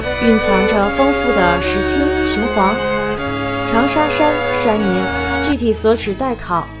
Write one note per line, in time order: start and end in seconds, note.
0.00 0.82 B3
0.00 0.43 B4
0.00 0.81 D5
0.00 0.79 F#5
0.43 0.81 A4
0.81 1.61 C#4
0.81 1.60 G#4
0.81 2.38 C#5
0.81 1.59 F5
1.59 2.39 D#4
1.59 2.39 F#4
1.59 3.17 F#5
2.39 3.17 G#3
2.39 4.75 G#4
2.39 3.18 C5
3.17 3.96 C#4
3.17 5.53 C#5
3.17 4.76 F5
3.96 4.73 B3
4.73 5.51 A#3
4.73 5.53 C#4
4.79 5.53 F#5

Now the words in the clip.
蕴藏着丰富的石青、雄黄。长沙山山名具体所指待考，